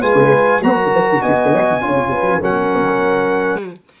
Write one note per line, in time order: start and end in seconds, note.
0.00 0.59 G#3
0.00 0.60 F4
0.00 0.61 B4
0.00 0.61 G#5
0.59 1.19 F#3
0.59 1.80 F#4
0.59 1.21 A#4
0.59 1.22 A#5
1.21 1.81 B3
1.21 1.81 D#5
1.21 2.42 G#5
1.80 2.41 C#4
1.80 2.40 F4
1.80 2.12 C#5
2.12 2.41 B4
2.40 3.58 F#3
2.40 3.58 C#4
2.40 3.58 A#4
2.40 3.58 F#5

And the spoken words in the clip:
scolaires futures, peut-être que c'est celle-là qu'il faut développer, notamment à la maternelle. Hum.